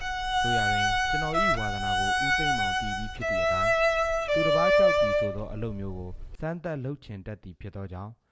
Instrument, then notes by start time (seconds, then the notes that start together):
violin
0.00 F#5
1.33 E5
1.56 F#5
3.21 E5
4.28 D5